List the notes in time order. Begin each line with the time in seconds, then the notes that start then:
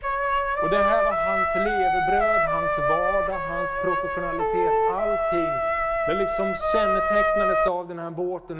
0.02 C#5
0.56 D5
1.11 E5
1.65 F#5
2.20 E5
2.46 D5
3.31 C#5
4.38 A4
4.96 E5
6.60 D#5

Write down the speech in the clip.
Och det här var hans levebröd, hans vardag, hans professionalitet, allting. Det liksom kännetecknades av den här båten.